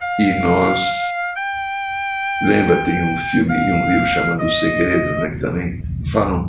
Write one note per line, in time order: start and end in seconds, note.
0.00 1.35 F5
1.35 3.45 G5
3.47 4.38 F5
4.38 5.31 D#5